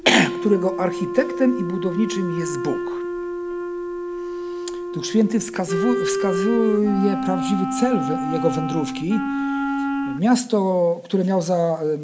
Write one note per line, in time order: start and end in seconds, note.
0.00 5.66 F4
5.67 6.80 G4
6.81 9.06 C4
9.06 10.19 C#4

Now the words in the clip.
którego architektem i budowniczym jest Bóg. Duch Święty wskazuje prawdziwy cel jego wędrówki. Miasto, które, miał za,